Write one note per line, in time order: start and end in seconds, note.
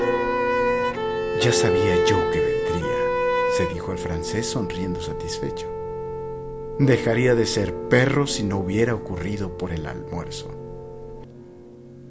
0.00 0.94 B4
0.95 2.80 A4
2.80 3.73 B4
3.73 11.23 A4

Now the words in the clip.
Ya sabía yo que vendría, se dijo el francés sonriendo satisfecho. Dejaría de ser perro si no hubiera ocurrido por el almuerzo.